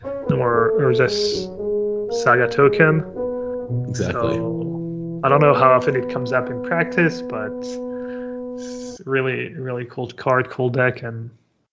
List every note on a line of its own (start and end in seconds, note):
0.03 0.25 C#4
0.25 0.51 B3
0.54 1.05 A3
1.05 1.32 G#3
1.33 1.57 F#3
1.57 2.08 G#3
2.08 2.61 A#3
2.61 2.87 G#3
2.88 3.15 F#3
3.15 3.68 B3
3.68 4.20 B2
4.20 5.25 E3
5.28 8.96 B3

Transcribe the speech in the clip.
no more Urza's Saga token. Exactly. So I don't know how often it comes up in practice, but it's really really cool card, cool deck, and